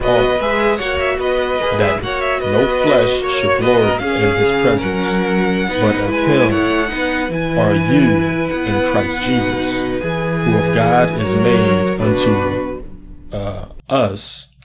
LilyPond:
<<
  \new Staff \with { instrumentName = "violin" } { \time 4/4 \tempo 4 = 150 dis''4 e''4 fis''8 e''8 dis''4~ | dis''8 e''8 fis''8 e''8 dis''2 | cis''4 dis''4 f''2 | fis''2.~ fis''16 gis''8.~ |
gis''16 fis''2 gis''4.~ gis''16~ | gis''4~ gis''16 fis''2~ fis''8.~ | fis''4 gis''2. | cis''2 b'2 | }
  \new Staff \with { instrumentName = "violin" } { \time 4/4 b'2 cis''4 b'4~ | b'4 cis''4 b'2 | cis''4 b'8 ais'8 gis'2 | ais'2~ ais'16 b'4.~ b'16~ |
b'16 cis''4 b'2~ b'8.~ | b'1~ | b'1 | ais'2 fis'2 | }
  \new Staff \with { instrumentName = "viola" } { \time 4/4 fis'4 gis'4 fis'2 | gis'4 fis'2.~ | fis'2 cis'2~ | cis'2~ cis'16 dis'4 e'8.~ |
e'4~ e'16 dis'4 e'4.~ e'16~ | e'2. dis'4~ | dis'4 gis'2. | fis'2 d'2 | }
  \new Staff \with { instrumentName = "cello" } { \time 4/4 b4 gis4 ais4 b4 | ais8 gis8 ais4 b2 | ais4 b4 cis'4 cis4 | fis2~ fis16 b8. ais16 gis8.~ |
gis16 a4 b4 e4.~ e16~ | e4~ e16 b2 b,8.~ | b,4 e2. | fis2 b,2 | }
>>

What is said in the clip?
are, that no flesh should glory in his presence, but of him are you in Christ Jesus, who of God is made unto uh, us